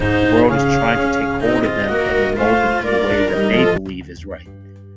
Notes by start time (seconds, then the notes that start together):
0.00 G#2 D#4 G#4 C5
0.45 C#3 C#4 F5
0.95 C#4
1.40 C4 D#4 D#5
1.66 F4
1.88 A#3 F#4 A#4
2.33 A3 F4 C5 F5
2.83 A#3 A#4 D5
3.08 D4
3.30 G3 D#4 D#5
3.52 F3 F4 A4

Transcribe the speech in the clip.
the world is trying to take hold of them and then mold them in the way that they believe is right,